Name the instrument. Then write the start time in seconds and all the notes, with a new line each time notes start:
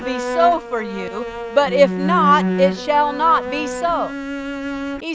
cello
0.00 B3
0.52 A#3
1.65 F#3
2.75 B3
3.89 C#4